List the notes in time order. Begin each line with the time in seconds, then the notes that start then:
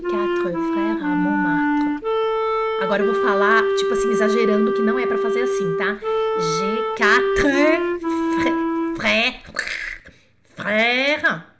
0.00 F4
0.50 E4
0.99 D4
2.01 A4
2.97 G4
6.01 A4
6.99 G4
7.49 F4
7.99 E4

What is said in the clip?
quatre frères à Montmartre. Agora eu vou falar, tipo assim, exagerando, que não é para fazer assim, tá? J'ai quatre frères, frères